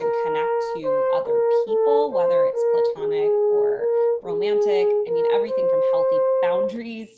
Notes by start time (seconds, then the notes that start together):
0.00 A#4
0.82 C5
1.25 A#4
1.67 A4
2.11 C5
2.53 A#4
2.97 G#4
3.78 A#4
4.24 G#4
5.06 A#4
5.47 C5